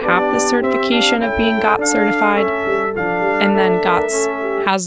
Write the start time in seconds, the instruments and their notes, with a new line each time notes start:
0.00 tuba B3, trombone D4, horn G4, trumpet D5
0.60 tuba C4, trombone C4, trumpet E5
0.90 trombone D4, trumpet F5
1.18 tuba C#4, trombone E4, horn A4, trumpet G5
1.76 tuba D4, trombone D4, trumpet F5
2.32 tuba A3, trombone C#4, trumpet E5
2.65 tuba G3
2.95 tuba F3, trombone D4, trumpet F5
3.20 tuba G3
3.52 tuba A3, trumpet E5
3.81 horn A#4
4.10 trombone C#4, horn A4
4.41 horn G4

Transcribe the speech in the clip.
have this certification of being GOTS certified. And then GOTS has